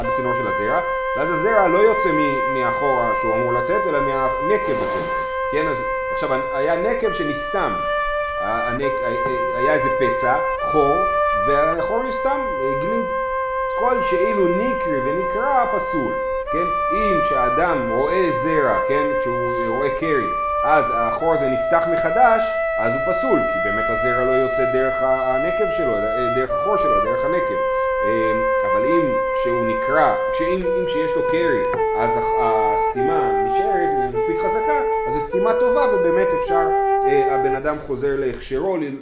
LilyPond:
\new Staff \with { instrumentName = "flute" } { \time 4/4 \tempo 4 = 51 c''1~ | c''2 d''4. c''8~ | c''4 d''4 c''2~ | c''2 d''4 c''4~ |
c''4 d''4 e''2~ | e''2~ e''8 d''8 c''4~ | c''2 b'4 a'4 | g'4 a'4 b'4 g'4 | }